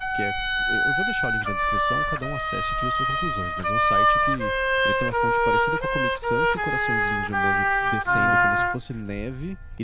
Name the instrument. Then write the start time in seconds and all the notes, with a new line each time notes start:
oboe
0.00 F#5
1.45 D5
2.21 D#5
3.63 D5
4.39 C5
5.12 A#4
5.80 C5
6.22 A#4
6.56 G#4
7.31 G4
8.05 F4